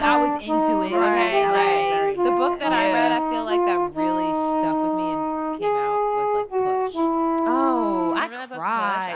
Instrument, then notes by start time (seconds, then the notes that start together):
saxophone
0.00 D4
0.46 D#4
0.88 F4
1.29 G4
2.13 F4
2.59 D#4
3.46 F4
3.91 D#4
5.58 G#4
6.47 F#4
6.90 E4